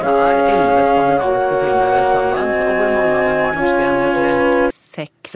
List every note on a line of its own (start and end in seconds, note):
0.00 1.20 C#4
0.00 1.19 G#4
0.00 2.35 C#5
0.00 1.17 F5
1.17 2.36 A#3
1.17 3.54 F#4
1.17 2.34 F#5
2.34 3.53 C4
2.34 3.55 D#5
2.34 4.69 G#5
3.54 4.71 C#4
3.54 4.71 F4
3.54 4.13 C#5
4.13 4.71 B4